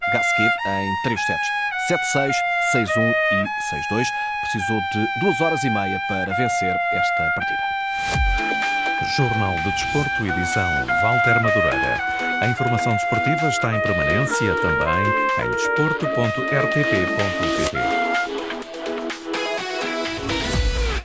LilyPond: \new Staff \with { instrumentName = "trumpet" } { \time 4/4 \tempo 4 = 105 f''4 ais''4 gis''4 fis''4 | f''4 dis''4 gis''2 | g''2. f''4~ | f''4 g''2.~ |
g''2 fis''4 f''4 | dis''8 gis''8 fis''4 f''2 | dis''4 ais'4 c''4 ais'4 | dis''2. f''4 | }